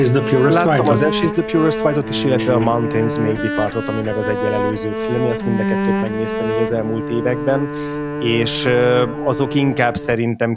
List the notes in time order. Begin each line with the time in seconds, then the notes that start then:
0.00 A3
0.70 G#3
1.34 A3
2.02 A2
2.69 D3
3.36 D4
3.70 C#4
4.07 B3
4.74 A3
5.39 G3
6.06 A3
6.72 D3